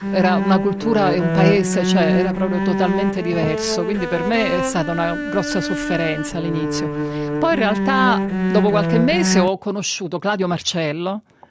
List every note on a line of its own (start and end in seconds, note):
0.01 0.80 G3
0.80 1.18 D3
1.18 1.55 E3
1.55 2.34 F#3
2.35 3.14 G3
3.14 3.93 A3
3.97 4.33 B3
4.33 4.73 C4
4.73 6.31 D4
6.31 7.50 D3
7.50 8.29 G3
8.29 8.69 F#3
8.69 9.09 E3
9.11 9.48 F#3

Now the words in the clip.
era una cultura e un paese, cioè era proprio totalmente diverso, quindi per me è stata una grossa sofferenza all'inizio. Poi in realtà dopo qualche mese ho conosciuto Claudio Marcello,